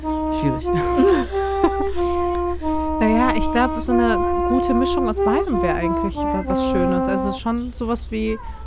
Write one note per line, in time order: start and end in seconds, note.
0.00 0.60 D#4
0.60 1.25 F4
1.27 1.91 G4
1.91 2.55 F4
2.57 3.84 D#4
3.84 5.13 F4
5.13 5.45 G4
5.48 5.77 F4
5.77 6.10 E4
6.12 6.42 D4
6.42 7.39 C4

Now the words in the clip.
schwierig. Naja, ich glaube, so eine gute Mischung aus beidem wäre eigentlich wa- was Schönes. Also schon sowas wie